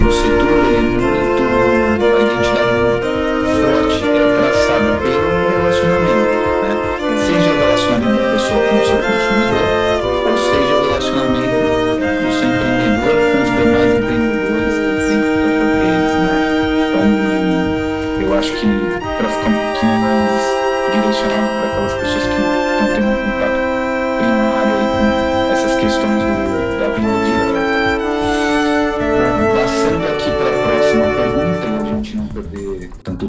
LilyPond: <<
  \new Staff \with { instrumentName = "violin" } { \time 4/4 \tempo 4 = 60 ais'4 c''4 d''4 dis''4 | d''4 c''2 d''4 | dis''4 f''8 dis''8 d''4 dis''4 | f''2 g''2~ |
g''2. ais''4~ | ais''2 a''4 g''4~ | g''2. a''8 g''8 | fis''4 e''4 d''2 | }
  \new Staff \with { instrumentName = "clarinet" } { \time 4/4 f'2 ais'4. a'8 | ais'4 a'2 b'4 | c''2 g'2 | c''4 ais'2.~ |
ais'2. dis''8. cis''16 | c''1~ | c''2~ c''8 ais'8 a'4~ | a'1 | }
  \new Staff \with { instrumentName = "cello" } { \time 4/4 d'4 f'2 dis'4 | f'1 | g'4 f'2 dis'4~ | dis'4 d'4 dis'2~ |
dis'2~ dis'8 f'8 g'4~ | g'2 f'4 e'4~ | e'1~ | e'8 d'4 cis'8 fis'2 | }
  \new Staff \with { instrumentName = "bassoon" } { \time 4/4 ais4 a4 ais4 c'4 | d'8 dis'8 f'4 dis'4 d'4 | c'8 ais8 a4 b4 c'8 ais8 | gis4 ais4 dis2~ |
dis2. dis'4 | e'2 d'4 c'4~ | c'2. cis'4 | d'4 a4 d2 | }
>>